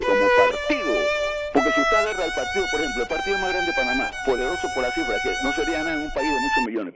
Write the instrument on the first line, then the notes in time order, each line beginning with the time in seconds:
violin
0.02 B4
0.50 D5
1.56 E5
2.06 F#5
3.09 G5
4.12 F#5
6.17 A5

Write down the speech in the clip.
como partido porque si usted agarra el partido, por ejemplo, el partido más grande de Panamá, poderoso por la cifra, que no sería nada en un país de muchos millones,